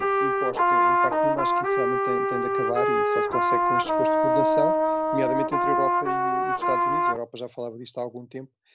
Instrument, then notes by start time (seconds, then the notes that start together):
trombone
0.00 G4
0.58 F4
1.11 D#4
1.37 F4
1.64 G4
2.74 G#4
3.32 F4
3.86 D#4
5.51 F4
6.05 F#4
6.60 F4